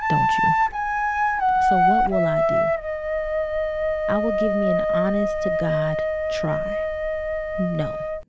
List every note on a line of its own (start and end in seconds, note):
0.00 0.68 A5
0.72 1.39 G#5
1.39 2.07 F#5
2.10 2.76 E5
2.76 8.22 D#5